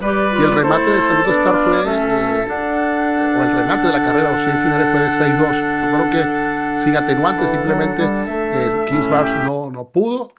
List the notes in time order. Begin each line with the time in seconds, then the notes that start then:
0.00 G3 G4 B4 D5
0.31 F4
0.61 A3 E4 A4 C5
1.23 B3 D4 D5
1.52 F4
1.82 A3 C#4 A4 E5
2.45 D4 F#5
3.67 D3
7.35 E3
7.65 F#3
7.97 G3
8.25 A3 E5
8.88 A2 C#4
9.20 G4